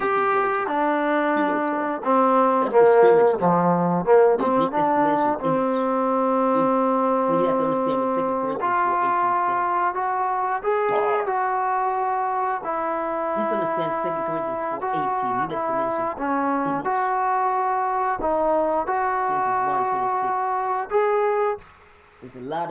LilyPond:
\new Staff \with { instrumentName = "trombone" } { \time 4/4 \tempo 4 = 89 g'4 d'2 c'4 | ais4 f4 ais8 c'8 d'4 | c'1~ | c'8. f'2 fis'4 gis'16~ |
gis'8. fis'2 e'4~ e'16~ | e'2 fis'4 e'4 | cis'4 fis'2 dis'4 | fis'2. gis'4 | }